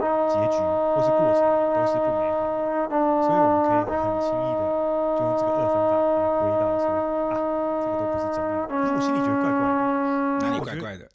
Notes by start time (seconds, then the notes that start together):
0.00 D#4
2.89 D4
3.88 D#4
8.68 C#4